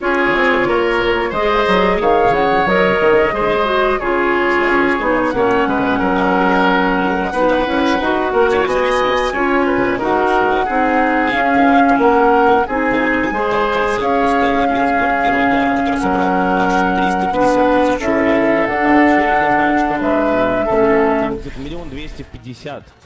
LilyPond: <<
  \new Staff \with { instrumentName = "flute" } { \time 4/4 \tempo 4 = 90 cis''2 dis''4 f''8 fis''8 | dis''2 cis''2 | fis''1~ | fis''4 gis''2 fis''4~ |
fis''4 f''4 fis''4 gis''4~ | gis''4 f''2. | fis''2. e''4 | fis''2 e''2 | }
  \new Staff \with { instrumentName = "oboe" } { \time 4/4 gis'4 ais'4 c''4 cis''4~ | cis''4 c''4 gis'2 | cis''8 b'8 ais'2 b'4~ | b'8 ais'16 cis''16 dis''4 cis''8 b'8 ais'4 |
gis'2 ais'4 gis'4 | c''4 cis''4 gis'2 | ais'2 b'4 a'4~ | a'2 b'4 a'4 | }
  \new Staff \with { instrumentName = "clarinet" } { \time 4/4 f'2 gis'2 | ais'4 gis'8 fis'8 f'4. dis'8 | cis'2. dis'8 e'8 | fis'2 f'4 fis'4 |
dis'4 cis'2 dis'4 | gis'2 cis'2~ | cis'2 d'4 e'4 | d'2. cis'4 | }
  \new Staff \with { instrumentName = "bassoon" } { \time 4/4 cis'8 c'8 ais4 gis8 fis8 dis8 cis8 | fis8 dis8 gis4 cis4 cis'8 b8 | ais8 gis8 fis2 b8 cis'8 | dis'8 ais8 b4 cis'4 dis'4 |
c'4 cis'4 ais4 c'4 | gis4 cis'2 cis4 | fis2 b4 cis'4 | d'2 gis4 a4 | }
>>